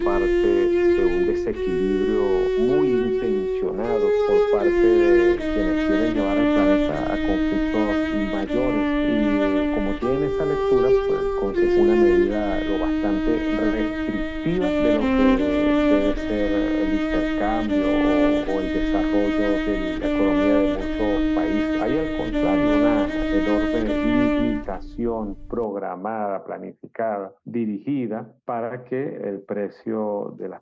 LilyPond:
\new Staff \with { instrumentName = "viola" } { \time 4/4 \tempo 4 = 78 f'2 fis'2~ | fis'4 gis'4 f'4 dis'4 | d'4 dis'2 d'4~ | d'4 g'2 f'4 |
dis'2. d'8 c'8 | d'4 dis'2 d'4 | dis'2 d'4 dis'4~ | dis'4 d'4 dis'4 d'4 | }